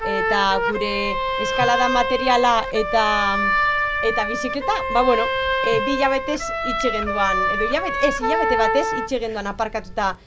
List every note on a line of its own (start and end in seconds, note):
0.00 0.45 A4
0.49 0.72 A#4
0.73 2.74 C5
2.74 4.56 D5
4.60 6.38 C5
6.38 7.06 E5
7.06 7.74 D5
7.76 8.21 C#5
8.21 9.12 A4